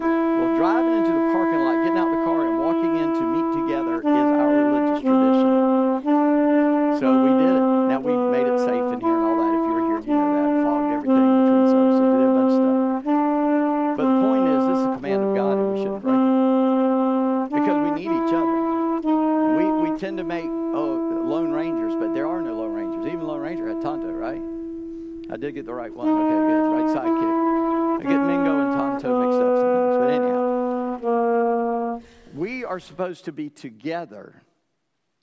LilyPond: \new Staff \with { instrumentName = "saxophone" } { \time 4/4 \tempo 4 = 60 e'1 | d'4 c'4 d'4 c'4 | b4 e'4 d'4 c'4~ | c'4 d'4 c'4 g4 |
c'4. d'8 e'4 dis'4 | e'1~ | e'2 dis'4 e'4 | cis'4 b2 ais4 | }